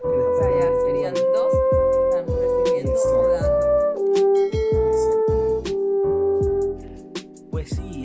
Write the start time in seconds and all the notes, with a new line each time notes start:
0.00 B4
1.10 C5
2.25 B4
2.84 C5
3.40 D5
3.95 G4
4.49 A4
5.64 G4